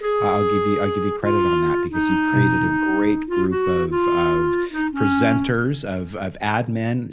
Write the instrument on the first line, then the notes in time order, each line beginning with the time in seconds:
clarinet
0.00 G#4
1.22 F4
1.89 D#4
3.27 F4
3.48 F#4
3.88 F4
4.70 D#4
4.91 C#4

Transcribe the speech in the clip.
i'll give you i'll give you credit on that because you've created a great group of of presenters of of admin.